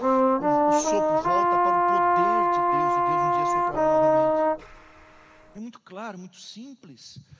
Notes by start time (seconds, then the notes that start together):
0.00 C4
0.41 D4
0.83 D#4
1.23 F4
3.75 D#4